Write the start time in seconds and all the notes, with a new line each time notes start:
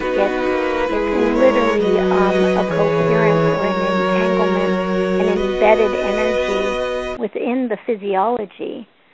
0.00 B3 D#4 F#4 B4
0.48 A#3
0.87 G#3 E4 G#4
1.34 A#4 C#5
1.78 F#3 F#4 B4 D#5
2.67 E3 G#4 C#5
3.57 F#3 F#4 A#4
5.36 B3 B4 D#5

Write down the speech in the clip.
It's it's literally um, a coherence or an entanglement, an embedded energy within the physiology.